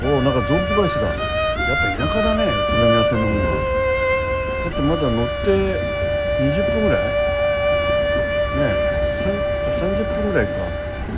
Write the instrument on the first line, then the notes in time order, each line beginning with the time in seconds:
violin
0.03 D5
1.17 D#5
1.56 F5
1.98 D#5
2.37 D5
3.13 C5
4.72 D5